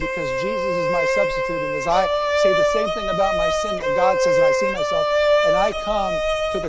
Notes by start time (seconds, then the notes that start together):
0.00 C5
1.91 D5
2.84 D#5
3.81 C5
4.75 D5
5.71 D#5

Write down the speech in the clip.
because Jesus is my substitute. And as I say the same thing about my sin that God says, and I see myself, and I come to the